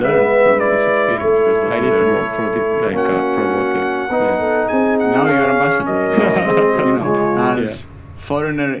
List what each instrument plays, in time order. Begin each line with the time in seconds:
0.00 tuba G#3, trombone B3, horn B4, trumpet E5
0.59 trombone E4, trumpet D5
1.18 tuba A3, horn A4, trumpet C#5
2.92 tuba A#3, trombone C#4, horn F#4, trumpet F#5
4.09 tuba B3, trombone D#4, horn B4
4.38 horn A4
4.68 tuba C4, horn G#4, trumpet G#5
4.99 trumpet F#5
5.25 tuba C#4, trombone C#4, trumpet F5
5.86 tuba F#3, horn A#4, trumpet D#5
6.42 tuba G#3, trombone C4, horn G#4
6.72 horn F#4
7.00 tuba C#3, trombone G#3, horn F4, trumpet C#5